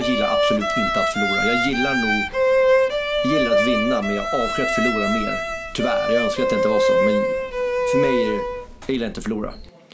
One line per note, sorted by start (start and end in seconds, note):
0.00 0.58 D5
0.60 1.14 E5
1.14 1.71 F5
1.72 2.29 G5
2.32 2.89 C5
2.89 4.01 D5
4.01 5.74 E5
5.78 6.35 D5
6.35 7.51 C5
7.51 8.66 B4